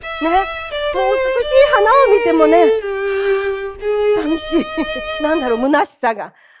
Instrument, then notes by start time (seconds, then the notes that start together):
violin
0.02 E5
0.71 D5
0.93 C5
1.41 D5
1.91 A#4
2.37 A4
2.81 G4
3.80 G#4
4.25 D#5